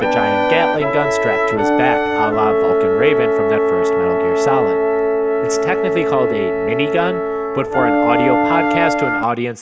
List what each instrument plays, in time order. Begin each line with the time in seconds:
0.00 tuba B3, trombone D4, horn B4, trumpet G5
0.79 tuba C#4, trombone E4, horn A4, trumpet E5
1.55 trombone D4, tuba D4, trumpet F#5
2.31 tuba A3, trombone C#4, trumpet E5
7.70 trombone D4, tuba D4, trumpet F5